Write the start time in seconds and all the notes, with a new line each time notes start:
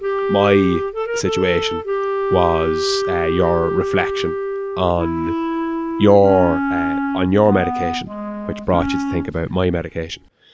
0.00 G4
0.93 A4
1.06 A#4
1.23 A4
1.84 G4
4.96 E4
6.19 C#4
7.42 B3
8.03 G#3
8.67 C#4